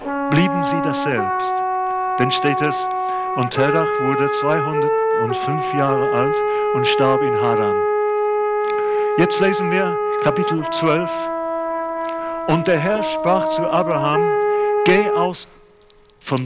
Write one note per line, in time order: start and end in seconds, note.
0.00 1.16 C#4
1.16 3.51 F#4
3.55 4.72 G#4
4.72 5.28 A4
5.28 5.86 F#4
5.86 10.57 G#4
10.59 12.94 E4
12.95 14.12 D#4
14.12 15.30 G#4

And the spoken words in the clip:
blieben sie das selbst. Denn steht es, und Terach wurde 205 Jahre alt und starb in Haran. Jetzt lesen wir Kapitel 12. Und der Herr sprach zu Abraham, geh aus von